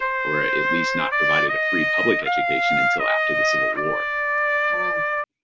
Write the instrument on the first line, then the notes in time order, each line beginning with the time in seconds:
trumpet
0.00 C5
1.11 D5
1.48 D#5
2.25 F5
2.99 D#5
3.76 D5